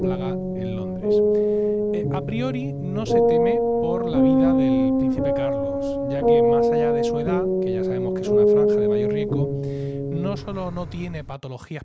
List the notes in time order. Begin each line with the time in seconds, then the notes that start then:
0.00 F#3
1.02 G#3
2.03 C#3
3.09 A#3
4.13 C4
5.17 C#4
6.21 A#3
7.25 F#3
8.24 G#3
9.31 C#3